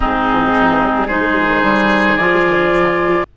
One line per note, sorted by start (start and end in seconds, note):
0.00 1.09 G#2
0.00 1.09 C4
0.00 1.07 D#4
0.00 1.08 G#4
1.07 1.62 G#3
1.07 2.18 D#4
1.07 3.24 G#4
1.07 2.16 C5
1.62 2.17 G3
2.16 3.24 F3
2.16 3.24 F4
2.16 3.24 D5